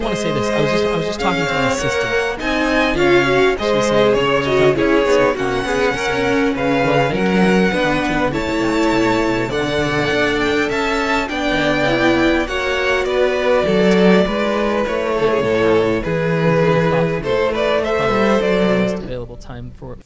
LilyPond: <<
  \new Staff \with { instrumentName = "violin" } { \time 4/4 \tempo 4 = 101 dis''2 f''4 fis''4 | gis''4 f''4 dis''4 cis''8 dis''8 | cis''4 fis''2 f''4 | fis''2 a''2 |
fis''4. g''8 a''4 g''4~ | g''4 fis''4 d''2~ | d''4 cis''2 b'4~ | b'4 c''8 d''8 e''4 d''4 | }
  \new Staff \with { instrumentName = "violin" } { \time 4/4 c''2 cis''2 | dis''4 cis''4 c''4 cis''4 | gis'4 fis'8 gis'8 ais'4 b'4 | ais'4 b'4 cis''2 |
d''2 e''4 d''4~ | d''4 cis''4 b'4 a'4 | b'4. a'16 gis'16 a'4 gis'4~ | gis'4 a'8 b'8 c''2 | }
  \new Staff \with { instrumentName = "viola" } { \time 4/4 gis'2. ais'4 | dis'4 f'8 fis'8 gis'4. fis'8 | e'8 dis'8 cis'2.~ | cis'4 d'4 e'2 |
a'2. d'4 | e'4 fis'2. | e'1~ | e'2 a'2 | }
  \new Staff \with { instrumentName = "cello" } { \time 4/4 gis2 cis'8 c'8 ais4 | c'4 cis'4 gis4 cis4 | cis'8 b8 ais8 b8 cis'4 cis4 | fis4 b4 a2 |
d4 d'4 cis'4 b4~ | b4 ais4 b4 fis4 | gis4 a4 a,4 e4~ | e4 a4. g8 fis4 | }
>>